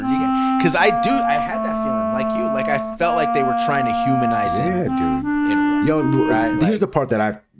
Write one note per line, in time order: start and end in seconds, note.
0.00 0.74 C4
0.78 1.49 A#3
1.49 2.97 A3
2.99 4.84 A#3
4.84 5.21 C4
5.21 5.95 D4
5.95 6.67 D#4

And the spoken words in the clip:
And you, because I do, I had that feeling, like you, like I felt like they were trying to humanize him Yeah, dude. in a way. Yo, Right, here's like- the part that I,